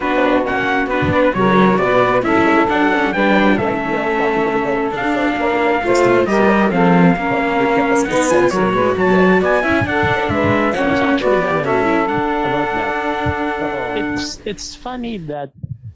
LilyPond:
<<
  \new Staff \with { instrumentName = "trumpet" } { \time 4/4 \tempo 4 = 134 b'4 fis''4 b'8 d''16 b'16 cis''4 | d''4 e''4 fis''4 g''4 | e''2. f''4~ | f''2 dis''4 f''4~ |
f''2 fis''8 gis''8 cis''4 | a''4 gis''4 fis''4 e''4 | fis''4 d''4 e''4 fis''4~ | fis''1 | }
  \new Staff \with { instrumentName = "saxophone" } { \time 4/4 fis'2~ fis'8 b'8 ais'4 | b'4 a'2 b'4 | a'1 | ais'4 c''4 ais'4 a'4 |
ais'2 b'4 ais'8 b'8 | cis''4 d''8 e''8 a'4 b'4 | cis''4 b'4 a'2~ | a'1 | }
  \new Staff \with { instrumentName = "viola" } { \time 4/4 d'4 cis'4 d'4 fis'4~ | fis'4 e'4 d'8 cis'8 d'4 | cis'2. d'4~ | d'4 f'4 g'4 c'4 |
cis'2 dis'8 f'8 fis'4~ | fis'4. e'8 d'2 | cis'4 fis'8 g'8 fis'8 e'8 d'4~ | d'1 | }
  \new Staff \with { instrumentName = "cello" } { \time 4/4 b4 ais4 b4 fis4 | b4 cis'4 d'4 g4 | a2. d'4 | ais4 a4 g4 f4 |
ais2 b4 fis8 gis8 | fis4 b8 cis'8 d'4 gis4 | ais4 b4 cis'4 d'4~ | d'1 | }
>>